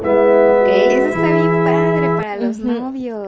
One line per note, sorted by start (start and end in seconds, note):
0.00 1.12 G#3
0.00 1.11 B3
0.00 0.56 E4
0.00 2.23 E5
0.59 1.14 F#4
1.11 2.23 E3
1.11 2.22 E4
1.11 2.23 G#4